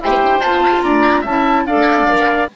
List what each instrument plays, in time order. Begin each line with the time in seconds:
0.00 bassoon E4, clarinet G4, oboe C5, flute G5
0.39 bassoon F4, clarinet F4, flute A5
0.81 bassoon D4, oboe D5, flute A#5
1.21 bassoon C#4, oboe E5, flute A5
1.27 clarinet E4
1.65 bassoon D4, clarinet A4, oboe D5, flute F5
2.08 clarinet A#4